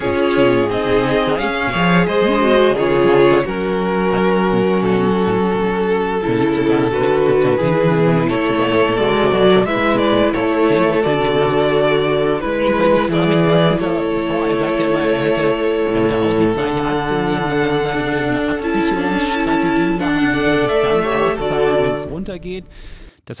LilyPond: <<
  \new Staff \with { instrumentName = "violin" } { \time 4/4 \tempo 4 = 87 cis''4 dis''4 f''4 dis''4 | cis''4 ais'2 a'4~ | a'2 b'2 | cis''4 d''4 e''8 d''8 cis''4 |
d''2 b'4 d''4 | cis''1 | fis''2. a''4~ | a''4 fis''4 e''4 d''4 | }
  \new Staff \with { instrumentName = "violin" } { \time 4/4 gis'2~ gis'8 cis''8 c''4 | gis'4 fis'2.~ | fis'4 a'2 gis'4 | a'2 b'4 a'4~ |
a'2 b'4 gis'4 | a'1~ | a'1~ | a'4. d''4 cis''8 a'4 | }
  \new Staff \with { instrumentName = "viola" } { \time 4/4 f'4 dis'4 cis'8 gis'4 fis'8 | f'4 cis'2.~ | cis'4 e'4 fis'4 e'4~ | e'4 fis'4 e'2 |
fis'2 e'2~ | e'1 | d'2. e'8 d'8 | e'4 d'8 a'4 g'8 fis'4 | }
  \new Staff \with { instrumentName = "cello" } { \time 4/4 cis'4 c'4 cis'8 f8 gis4 | cis4 fis2.~ | fis4 cis4 d4 e4 | a4 gis8 fis8 gis4 a4 |
d2 gis4 e4 | a2. a,4 | d2 d'4 cis'4~ | cis'4 d'4 a4 d4 | }
>>